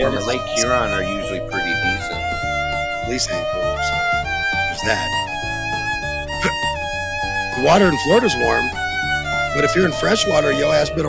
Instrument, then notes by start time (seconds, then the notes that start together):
violin
0.00 D#5
1.50 G5
1.99 F5
3.26 D#5
3.76 F5
4.24 G5
4.77 A#5
5.26 G#5
6.27 A#5
6.75 G#5
7.76 A#5
8.22 G#5
8.75 F#5
9.25 F5
9.49 E5
9.74 D#5